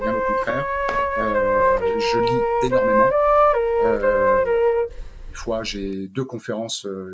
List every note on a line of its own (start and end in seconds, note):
0.00 0.44 C5
0.47 1.34 C#5
1.34 1.78 C5
1.80 2.68 A#4
2.70 3.10 C5
3.10 3.53 D5
3.53 3.98 A#4
4.01 4.44 C5
4.44 4.89 A#4